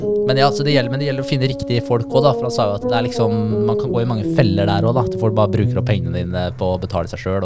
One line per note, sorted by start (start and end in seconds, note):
0.00 0.69 G#3
0.69 2.10 C#4
2.10 2.80 A#3
2.81 3.14 B3
3.14 3.49 A#3
3.50 3.86 G#3
3.88 4.21 F#3
4.21 4.91 E3
4.93 5.61 F#3
5.61 6.31 B2